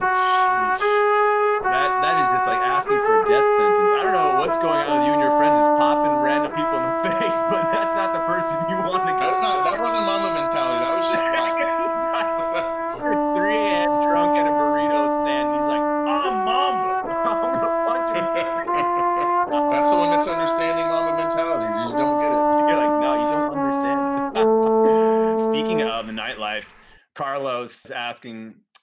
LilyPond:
\new Staff \with { instrumentName = "trombone" } { \time 4/4 \tempo 4 = 74 fis'4 gis'4 fis'4. gis'16 a'16 | gis'4 fis'8 e'8 d'2 | e'2. fis'4 | e'1 |
d'1 | fis'4 e'2 f'4 | d'4 e'2 d'4~ | d'4 cis'4 a2 | }